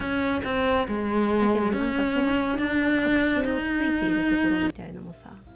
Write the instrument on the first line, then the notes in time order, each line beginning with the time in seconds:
cello
0.00 C#4
0.44 C4
0.87 G#3
1.72 C#4
2.58 D4
3.44 D#4